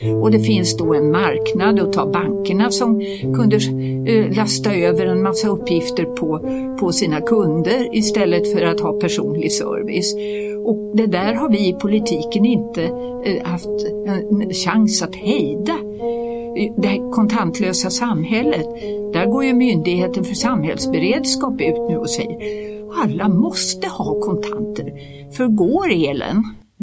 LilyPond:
\new Staff \with { instrumentName = "tuba" } { \time 4/4 \tempo 4 = 75 a,4 a4 g2 | c2 a4 b4 | c'4 ais4 gis2~ | gis2 cis'4 ais4 |
b4 gis4 fis4 gis4 | ais4 b2 ais8 gis8 | ais4 b8 cis'8 c'4 ais4 | gis4 fis4 gis4 cis4 | }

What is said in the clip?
och det finns då en marknad och ta bankerna som kunde eh, lasta över en massa uppgifter på, på sina kunder istället för att ha personlig service. Och det där har vi i politiken inte eh, haft en chans att hejda. Det här kontantlösa samhället, där går ju Myndigheten för samhällsberedskap ut nu och säger alla måste ha kontanter. För går elen